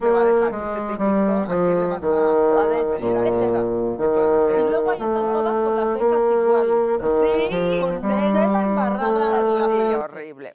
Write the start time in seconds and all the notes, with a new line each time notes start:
0.00 A#3
0.50 G#3
0.98 G3
1.47 F3
2.01 D#3
3.00 A#2
3.97 D#3
4.99 A3
5.99 A#3
7.00 D#3
7.50 F3
8.01 G3
9.00 A3